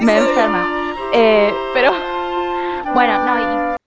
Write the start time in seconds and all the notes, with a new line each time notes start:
0.00 D4 F4 D5 A#5
0.95 E4 G4 C5
1.89 F4 A5
2.82 B3 D4 D5 G5
3.32 F5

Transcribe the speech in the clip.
me enferma. Eh, pero bueno, no, y,